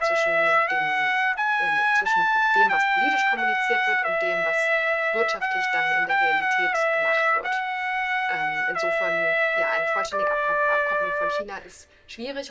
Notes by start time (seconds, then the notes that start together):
0.00 E5
0.67 F#5
1.36 G#5
2.05 A5
2.69 G5
3.36 F#5
4.03 E5
5.40 F#5
6.08 G5
6.41 F#5
6.73 E5
7.43 F#5
8.74 E5
10.12 D5